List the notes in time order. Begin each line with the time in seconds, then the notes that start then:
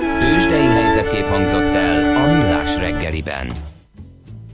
0.00 C#4 E4 A4 G#5
0.51 A5
1.03 D4 F#5